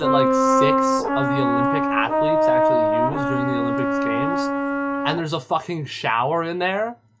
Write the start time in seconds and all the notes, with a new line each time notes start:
0.00 C4
1.07 C#4
2.08 D#4
3.13 C#4